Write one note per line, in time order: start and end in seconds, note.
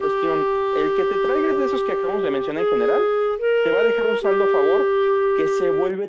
0.00 2.54 G4
2.55 3.38 G#4
3.38 4.21 A#4
4.21 5.90 G4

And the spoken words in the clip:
cuestión. El que te traigas de esos que acabamos de mencionar en general, te va a dejar un saldo a favor que se vuelve